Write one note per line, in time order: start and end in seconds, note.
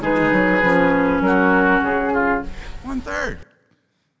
0.00 0.31 G#3
0.00 0.60 D#4
0.00 1.21 G#4
0.00 1.21 B4
0.32 0.61 F#3
0.62 1.20 F3
0.62 2.43 C#4
1.20 1.80 F#3
1.20 2.13 F#4
1.20 1.81 A#4
1.81 2.41 C#3
1.81 2.43 G#4
2.13 2.43 F4